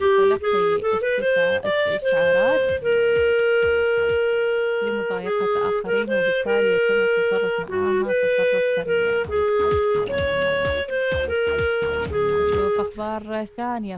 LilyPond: \new Staff \with { instrumentName = "clarinet" } { \time 4/4 \tempo 4 = 149 g'4 gis'4 a'8 b'8 c''4 | d''4 c''2 ais'4~ | ais'1~ | ais'4 gis'4. ais'8 c''4 |
ais'2. fis'4 | b'2 ais'4 gis'4~ | gis'4 cis''2 c''4 | ais'2 gis'2 | }